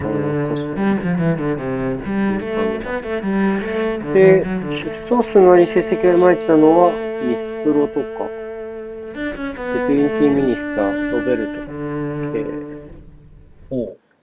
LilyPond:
\new Staff \with { instrumentName = "cello" } { \time 4/4 \tempo 4 = 149 d2 g8 f8 e8 d8 | c4 g4 a4 b8 a8 | g4 a4 d8 e8 fis8 d8 | a1~ |
a1~ | a2~ a8. d'8 cis'8 b16~ | b8. a4 d'2~ d'16~ | d'4 d2. | }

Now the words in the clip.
うん、確かに。金カメだ。で、出走数の割に成績がいまいちなのは、ミスプロとか、デピューティミニスター、ロベルト系。おう。